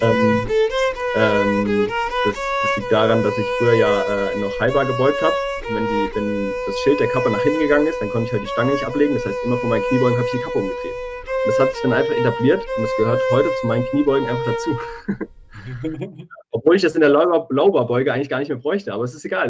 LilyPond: \new Staff \with { instrumentName = "violin" } { \time 4/4 \tempo 4 = 128 b'4 a'8 c''8 b'4. gis'8 | ais'8 b'8 cis''4 b'2~ | b'2 cis''2 | ais'4 b'2.~ |
b'2 cis''4 b'4~ | b'1 | c''4 ais'2 c''4~ | c''2 ais'2 | }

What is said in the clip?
ähm, ähm, das, das liegt daran, dass ich früher ja äh, noch Highbar gebeugt habe. Und wenn, die, wenn das Schild der Kappe nach hinten gegangen ist, dann konnte ich halt die Stange nicht ablegen. Das heißt, immer vor meinen Kniebeugen habe ich die Kappe umgedreht. Und das hat sich dann einfach etabliert und das gehört heute zu meinen Kniebeugen einfach dazu. Obwohl ich das in der Lauberbeuge eigentlich gar nicht mehr bräuchte, aber es ist egal.